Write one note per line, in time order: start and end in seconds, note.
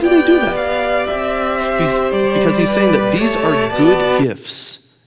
0.00 1.05 B3
0.00 3.72 G4
0.00 1.59 D5
0.00 0.55 G5
0.55 1.06 F5
1.06 2.11 C4
1.06 2.11 E5
1.59 2.64 C5
2.11 3.16 G3
2.11 3.16 D5
2.66 3.19 B4
3.19 3.70 A3
3.19 3.70 C#5
3.19 4.24 A5
3.70 4.23 B3
3.70 4.24 F#4
3.70 4.22 D5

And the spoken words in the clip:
do they do that? Because he's saying that these are good gifts